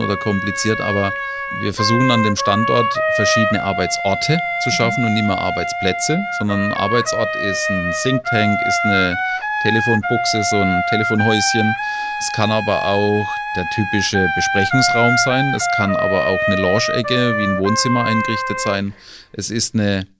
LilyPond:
\new Staff \with { instrumentName = "trumpet" } { \time 4/4 \tempo 4 = 102 cis''2. c''4 | cis''4 dis''4 f''2~ | f''2. dis''8 cis''8 | dis''2 f''4. fis''8 |
gis''4 f''2 g''4 | gis''1 | g''4 f''4 g''8 f''8 dis''4~ | dis''4 d''4 c''2 | }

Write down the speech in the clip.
oder kompliziert, aber wir versuchen an dem Standort verschiedene Arbeitsorte zu schaffen mhm. und nicht mehr Arbeitsplätze, sondern ein Arbeitsort ist ein Think Tank, ist eine Telefonbuchse, so ein Telefonhäuschen. Es kann aber auch der typische Besprechungsraum sein. Es kann aber auch eine Lounge-Ecke wie ein Wohnzimmer eingerichtet sein. Es ist eine